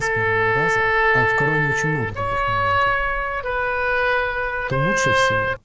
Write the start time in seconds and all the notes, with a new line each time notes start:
0.00 A4
2.15 C#5
3.43 B4
4.70 C5